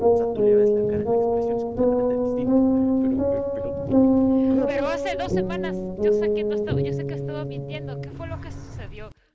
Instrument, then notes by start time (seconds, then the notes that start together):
tuba
0.00 A#3
0.35 G#3
1.05 A#3
1.76 B3
2.46 C4
3.18 C#4
3.90 C4
4.57 C#4
5.30 F#3
5.98 G#3
6.70 C#3